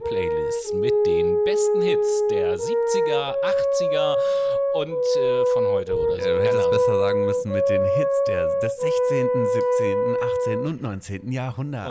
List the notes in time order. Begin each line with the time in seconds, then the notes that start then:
0.00 A#4
0.64 G#4
2.58 A#4
3.25 C#5
4.88 B4
5.87 A#4
6.18 B4
7.47 C#5
8.77 B4